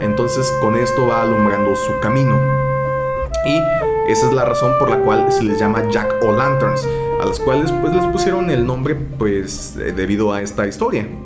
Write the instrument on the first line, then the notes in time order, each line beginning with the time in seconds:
flute
0.00 C5
3.30 E5
3.81 A4
4.39 D5
4.87 G4
5.47 A4
5.73 A#4
6.02 C5
6.82 A#4
7.38 A4
7.63 F4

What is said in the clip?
Entonces con esto va alumbrando su camino. Y esa es la razón por la cual se les llama Jack o Lanterns, a las cuales pues les pusieron el nombre pues eh, debido a esta historia.